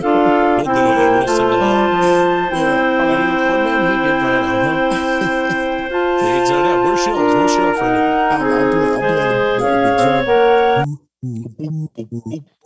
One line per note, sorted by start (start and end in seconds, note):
0.00 0.64 D4
0.00 0.64 F4
0.00 0.62 A4
0.00 0.63 F5
0.64 0.94 C4
0.64 1.24 E4
0.64 7.14 C5
0.64 1.26 G5
0.94 1.25 A#3
1.24 1.57 A3
1.24 2.47 F4
1.24 2.50 A5
1.58 1.89 G3
1.90 2.52 F3
2.48 5.89 C4
2.48 5.89 E4
2.48 5.90 G5
5.89 7.12 F4
5.89 7.76 F4
5.89 7.14 A5
7.14 7.75 D4
7.14 8.38 A#4
7.14 7.75 A#5
7.75 8.37 D#4
7.75 8.98 D#4
7.75 8.37 F#5
8.38 8.99 C4
8.38 8.98 G#4
8.38 9.59 G#5
8.98 9.61 G#3
8.98 10.22 G#4
8.98 9.60 C5
9.59 9.92 C#4
9.59 10.84 C#5
9.59 10.21 F5
9.96 10.25 C4
10.24 10.84 A#3
10.24 10.84 A#4
10.24 10.84 F#5